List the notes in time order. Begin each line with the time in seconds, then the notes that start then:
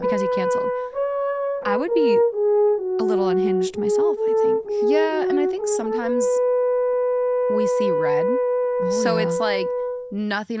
0.00 B4
0.92 C#5
1.63 B4
1.88 A#4
2.33 G#4
2.78 F#4
3.74 G#4
4.16 A4
4.65 G#4
5.09 F#4
5.58 G#4
5.82 A4
6.01 B4